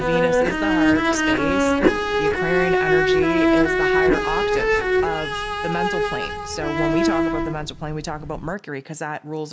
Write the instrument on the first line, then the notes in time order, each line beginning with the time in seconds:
cello
0.00 B3
0.51 D#4
0.96 E4
1.15 D#4
1.37 C#4
1.87 G#4
2.34 F#4
3.22 E4
3.64 F#4
4.14 G#4
4.59 A4
4.80 F#4
5.03 G#4
6.61 E4